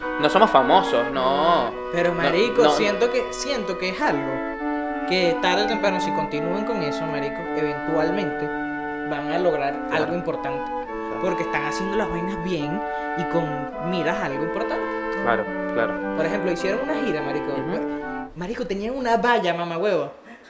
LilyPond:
<<
  \new Staff \with { instrumentName = "flute" } { \time 4/4 \tempo 4 = 105 b'4 cis''2 dis''4~ | dis''2. e''4 | fis''4. g''8 a''4 e''4~ | e''4 fis''2.~ |
fis''2 gis''4 a''4~ | a''2 fis''2 | e''4 c''2 d''4 | b'4 c''8 b'8 a'2 | }
  \new Staff \with { instrumentName = "oboe" } { \time 4/4 fis'4. gis'8 ais'4 b'4~ | b'2. a'4~ | a'4 b'4 a'2~ | a'1~ |
a'2 b'4 cis''4~ | cis''2 a'2 | b'4 a'2. | g'2.~ g'8 fis'8 | }
  \new Staff \with { instrumentName = "clarinet" } { \time 4/4 dis'4 cis'4 fis'2~ | fis'2. e'4 | d'8 cis'8 d'2 cis'4~ | cis'4 d'2.~ |
d'2. e'4~ | e'2 d'2 | b4 e'2 d'4~ | d'4 c'8 d'8 e'4 d'8 c'8 | }
  \new Staff \with { instrumentName = "bassoon" } { \time 4/4 b4 ais4 fis4 b4~ | b2. cis'4 | d'4 b4 fis8 g8 a4~ | a4 d2. |
d'4 c'4 b4 a4~ | a2 d'4. c'8 | gis4 a4. g8 fis4 | g8 fis8 e8 d8 c4 d4 | }
>>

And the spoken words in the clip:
no somos famosos, no. Pero marico, no- no- siento que siento que es algo que tarde o temprano si continúan con eso, marico, eventualmente van a lograr Claro. algo importante. Claro. Porque están haciendo las vainas bien y con miras a algo importante. Claro, claro. Por ejemplo, hicieron una gira, marico. Marico, tenían una valla, mamá huevo.